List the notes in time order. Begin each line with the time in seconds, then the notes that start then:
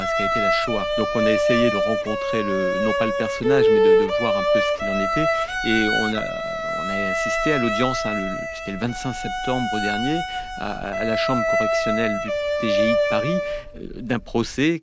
0.00 E5
0.67 D5
2.05 C#5
3.43 A4
4.08 D5
4.79 E5
5.47 F#5
6.14 E5
8.87 F#5
10.92 E5
12.27 D5